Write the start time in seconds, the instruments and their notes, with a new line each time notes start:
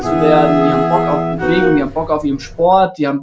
0.00 tuba E3, clarinet B3 E5, viola G#4
1.37 tuba B3, clarinet D#4 F#5, viola F#4
1.60 tuba A#3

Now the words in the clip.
zu werden, die haben Bock auf Bewegung, die haben Bock auf ihren Sport, die haben